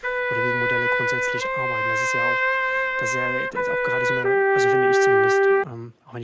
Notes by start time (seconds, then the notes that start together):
0.03 B4
1.40 C5
3.55 B4
4.24 G4